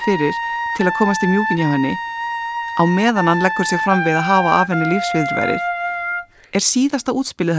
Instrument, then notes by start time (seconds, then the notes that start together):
trumpet
0.00 A#5
0.78 A5
1.56 A#5
3.14 A5
3.89 G5
4.71 F5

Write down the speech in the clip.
fyrir til að komast í mjúkin hjá henni, á meðan hann leggur sig fram við að hafa af henni lífsviðurverið, er síðasta útspilið